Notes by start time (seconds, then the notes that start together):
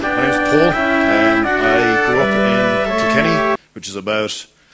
0.00 B3 D4 D5 G5
0.72 C#4 E4 E5
1.43 D4 F#4 D5 F#5
1.79 A4
2.15 G3 B4 E5
2.85 A3 A4 C#5
3.23 G4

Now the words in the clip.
My name is Paul. Um, I grew up in Kilkenny, which is about,